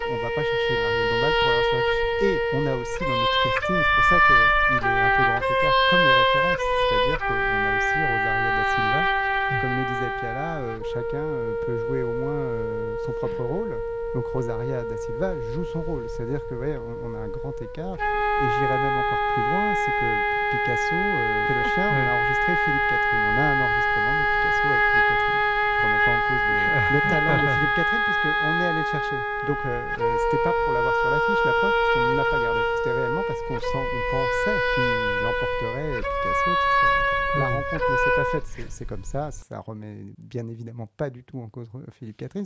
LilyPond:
\new Staff \with { instrumentName = "oboe" } { \time 4/4 \tempo 4 = 50 ais'2~ ais'8 c''8 d''4 | g'8 c''4 b'8 g'2~ | g'4 ais'2.~ | ais'2. gis'4~ |
gis'1~ | gis'1~ | gis'4 ais'2. | b'2 cis''4. b'8 | }